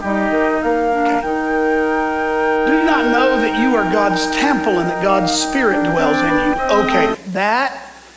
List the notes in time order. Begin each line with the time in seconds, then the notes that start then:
0.00 G3 D#4 G4 D#5
0.29 D#3
0.62 A#3 A#4 F5
0.91 D4
1.21 D#3 D#4 G5
4.79 D#4
5.08 F5
5.39 G5
5.70 D4
5.95 C4 D4 D5
6.26 B3
6.56 C4 D#5
6.89 A3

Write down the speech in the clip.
Okay. Do you not know that you are God's temple and that God's Spirit dwells in you? Okay, that